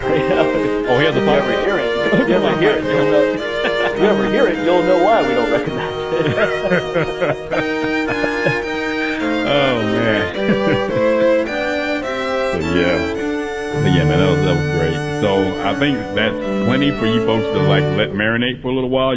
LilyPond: <<
  \new Staff \with { instrumentName = "violin" } { \time 4/4 \tempo 4 = 106 c''4. d''8 dis''4 d''4 | dis''4 c''4 d''4 dis''4 | f''2 dis''2~ | dis''4~ dis''16 g''4 gis''4 g''8.~ |
g''16 f''4 dis''4 d''4 c''8.~ | c''16 g''4 e''4 a''16 g''8. fis''8.~ | fis''1~ | fis''4 e''4. d''4. | }
  \new Staff \with { instrumentName = "horn" } { \time 4/4 g'4 gis'4 ais'8 c''8 ais'4~ | ais'4 gis'4 ais'2 | b'4 ais'8 gis'8 fis'2~ | fis'4~ fis'16 ais'2~ ais'8.~ |
ais'16 c''8 d''8 g'8 a'8 b'4 c''8.~ | c''16 d''4 c''4 a'4.~ a'16~ | a'1 | b'2 a'2 | }
  \new Staff \with { instrumentName = "cello" } { \time 4/4 dis'4. f'8 g'4 f'4 | dis'2 f'4 dis'4~ | dis'4 d'4 ais2~ | ais4~ ais16 dis'4 f'4 dis'8.~ |
dis'8. d'8 dis'8 f'8 g'4 e'8.~ | e'16 d'4 g'4 e'4 d'8.~ | d'1~ | d'2 cis'4 fis'4 | }
  \new Staff \with { instrumentName = "double bass" } { \time 4/4 c'8 ais8 gis4 g8 gis8 ais8 gis8 | g8 dis8 gis2 g4 | gis4 ais4 dis2~ | dis4~ dis16 dis'4 d'4 dis'8.~ |
dis'16 a8 b8 c'4 g4 a8.~ | a16 b4 c'4 cis'4 d'8.~ | d'16 d2~ d8. d'8 cis'8 | b8 a8 g4 a4 d4 | }
>>